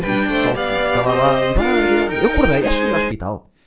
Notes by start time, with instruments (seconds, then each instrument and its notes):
0.00 cello G3, viola D4, violin B4 G5
0.28 cello A3, violin C5
0.53 cello B3, viola G4, violin D5 F5
1.03 cello C4, violin C5 D#5
1.56 cello D4, viola F4, violin A#4 F5
2.07 cello D#4, viola D#4, violin G5
2.60 cello G#3, violin C5 G#5